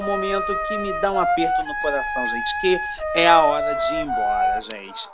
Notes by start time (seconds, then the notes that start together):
0.00 D#5
1.12 F5
1.36 F#5
1.64 G#5
2.98 D#5
3.50 E5
4.06 F#5